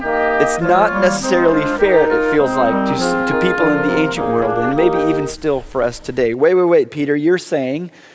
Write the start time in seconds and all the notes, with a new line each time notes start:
0.00 D#3 A#3 G4 D#5
0.60 F3 G#3 F4 C#5
0.89 G3 A#3
1.19 G#3 C4 D#4 C5
1.49 D4 F4
1.77 D#3 D#4 G4 A#4
2.08 F4
2.37 G#3 C4 D#4 C5
2.69 G3 A#4
2.96 F3 F4 G#4
3.29 D#3
3.56 D3 F3 A#4
3.85 C3
4.13 A#2 A#3 D#4 G#4
4.46 D4
4.74 D#3 D#4 G4